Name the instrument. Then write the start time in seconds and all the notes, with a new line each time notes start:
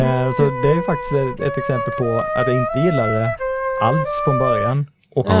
flute
0.01 B4
1.39 C#5
2.01 D#5
2.69 E5
3.39 C5
4.04 D5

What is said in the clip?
Eh, så det är faktiskt ett, ett exempel på att jag inte gillade det alls från början och Ja.